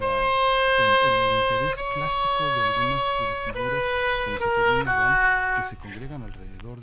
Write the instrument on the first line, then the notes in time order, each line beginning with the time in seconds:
oboe
0.00 C5
1.76 C#5
3.54 B4
4.40 A#4
4.85 F#4